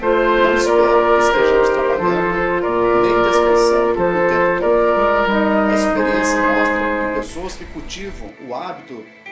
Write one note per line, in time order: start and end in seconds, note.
0.00 0.65 A3
0.00 1.33 F4
0.00 0.65 C5
0.00 0.66 C5
0.65 1.31 A#3
0.65 1.96 A#4
0.65 1.31 D5
1.32 1.99 D#3
1.32 2.00 G4
1.32 2.62 C5
1.98 2.65 F3
1.98 5.29 F4
1.98 2.62 A4
2.62 3.31 A#2
2.62 3.93 A#4
2.62 3.94 D5
3.31 3.97 A#3
3.95 4.63 F3
3.95 4.61 A4
3.95 4.61 C5
4.61 4.95 A#3
4.61 5.93 A#4
4.61 5.27 D5
4.95 5.25 G#3
5.25 5.91 G3
5.25 7.27 D#4
5.25 5.95 D#5
5.93 7.25 G#3
5.93 7.29 G#4
5.93 7.27 C5